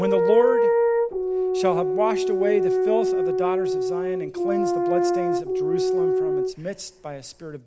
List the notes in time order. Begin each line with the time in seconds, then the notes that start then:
0.00 A#4
1.12 F#4
4.34 F4
5.45 F#4